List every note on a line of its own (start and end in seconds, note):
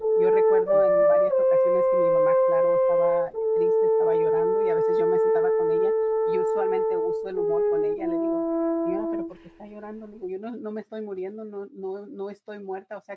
0.00 0.66 A4
0.66 1.31 D5
1.31 3.31 C5
3.34 7.33 A4
7.33 7.97 G#4
7.97 9.31 E4